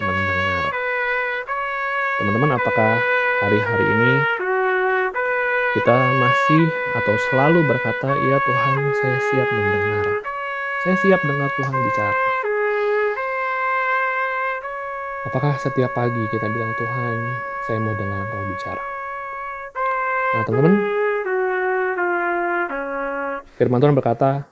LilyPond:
\new Staff \with { instrumentName = "trumpet" } { \time 4/4 \tempo 4 = 82 cis''4 b'4 cis''4. b'8~ | b'4 ais'4 fis'4 b'4 | cis''4 b'2 cis''4 | gis'2 cis''2 |
c''4 gis'4 c''2 | cis''1~ | cis''2. c''4 | gis'4 fis'4 f'4 cis'4 | }